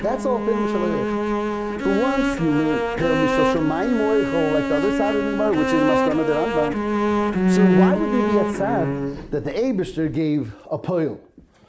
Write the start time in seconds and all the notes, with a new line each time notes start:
0.00 G#3
1.79 C#4
2.37 A#3
3.01 C4
3.57 C#4
5.54 C4
6.11 A#3
6.73 G#3
7.34 F#3
7.94 G#3
8.56 C#3